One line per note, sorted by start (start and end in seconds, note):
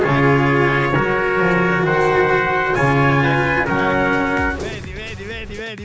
0.00 0.95 C#3
0.00 0.92 F4
0.00 0.91 G#4
0.00 1.85 C#5
0.94 1.39 F#3
0.94 2.74 F#4
0.94 1.85 A#4
1.39 1.84 F3
1.84 2.75 D#3
1.84 2.76 C5
1.84 2.75 F#5
2.74 3.67 C#3
2.74 3.65 F4
2.74 3.21 C#5
2.74 3.66 G#5
3.23 3.65 B4
3.65 4.59 F#3
3.65 4.58 C#4
3.65 4.56 A#4
3.65 4.59 F#5